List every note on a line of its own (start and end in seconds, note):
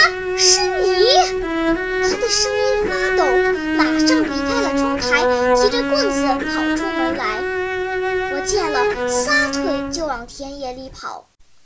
0.00 1.42 F#4
1.42 1.75 E4
1.75 2.10 F#4
2.13 2.84 G#4
2.88 3.53 F#4
3.53 4.25 D#4
4.27 4.99 C#4
5.00 5.69 B3
5.69 6.41 C#4
6.43 6.78 D#4
6.78 7.14 E4
7.16 8.57 F#4
8.57 8.93 G#4
8.93 9.26 B3
9.26 9.97 C#4